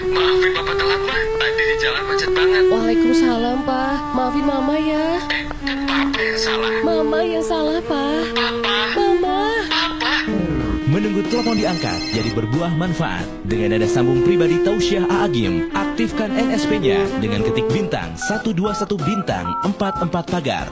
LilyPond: \new Staff \with { instrumentName = "viola" } { \time 4/4 \tempo 4 = 107 fis'4 g'4 a'4. g'8 | fis'4 e'4 d'2~ | d'2 cis'4 a4~ | a2 ais2 |
f'8 d'8 dis'2.~ | dis'1 | f'2.~ f'8 e'8 | d'8 e'16 d'16 c'8 d'8 g8 c'16 ais16 a4 | }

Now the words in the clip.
Maafin Bapak telat, Ma. Tadi di jalan macet banget. Waalaikumsalam Pak. Maafin Mama ya. Eh, kan Papa yang salah. Mama yang salah Pak. Papa, Mama. Papa. Menunggu telepon diangkat jadi berbuah manfaat. Dengan nada sambung pribadi Tausiah Aagim, aktifkan NSP-nya dengan ketik bintang 121 bintang 44 pagar.